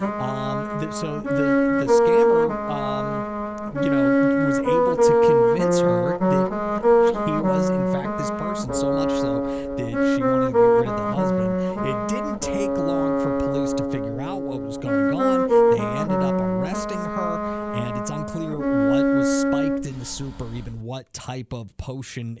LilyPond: \new Staff \with { instrumentName = "bassoon" } { \time 4/4 \tempo 4 = 97 gis2 cis'4 ais4 | gis2 cis'4. b8 | ais4 f4 fis8 gis8 ais8 gis8 | fis4 gis4 cis2 |
cis'8 c'8 ais8 gis8 fis4 gis4 | cis1 | cis'8 c'8 ais8 gis8 fis4 gis4~ | gis2 cis'2 | }